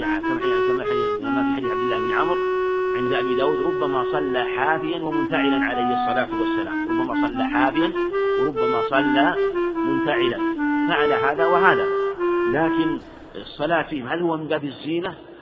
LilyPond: \new Staff \with { instrumentName = "clarinet" } { \time 4/4 \tempo 4 = 148 dis'8 e'8 fis'4 gis'4 cis'4 | fis'1~ | fis'1~ | fis'8 e'8 cis'4 b4. e'8~ |
e'8 dis'8 e'8 d'8 c'8 d'8 e'8 f'8 | g'4 a'4 d'4 g'8 f'8 | e'4 f'8 e'8 d'4 a'4 | g'2 f'4 e'4 | }